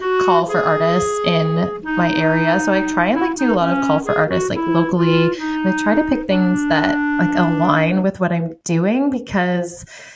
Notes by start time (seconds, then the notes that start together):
0.00 F#4
0.46 G#4
1.82 D#4
3.12 E4
3.35 D#4
3.58 C#4
4.03 G#4
4.27 F#4
4.52 E4
4.94 F4
5.36 D#4
6.26 D4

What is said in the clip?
call for artists in my area. So I try and like do a lot of call for artists like locally. And I try to pick things that like align with what I'm doing because